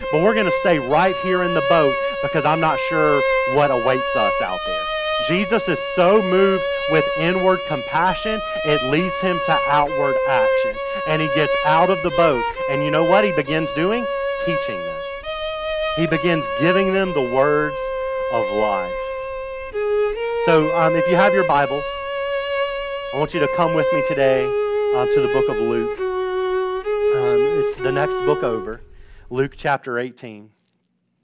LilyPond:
\new Staff \with { instrumentName = "violin" } { \time 4/4 \tempo 4 = 67 c''4 cis''2 c''4 | cis''4 dis''4 cis''2~ | cis''4 dis''4 cis''4 c''4 | cis''4. c''16 ais'16 c''4 cis''4~ |
cis''4 dis''4 cis''4 c''4~ | c''2 gis'8 ais'8 c''4 | cis''2 c''4 gis'4~ | gis'4 fis'4 gis'4 fis'4 | }